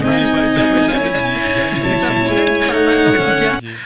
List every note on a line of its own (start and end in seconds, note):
0.00 0.92 C4
0.00 0.91 D#4
0.00 0.90 D#5
0.00 1.82 G#5
0.91 1.83 C#4
0.91 2.69 E4
0.91 3.60 C#5
1.82 2.28 F#3
1.82 2.27 A5
2.28 2.71 G#3
2.28 2.73 G#5
2.69 3.60 A3
2.69 3.14 D#4
2.69 3.60 F#5
3.17 3.60 C#4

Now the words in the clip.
Il mal. pas le dire, dit. dit, Ça pourrait être pas mal en tout cas.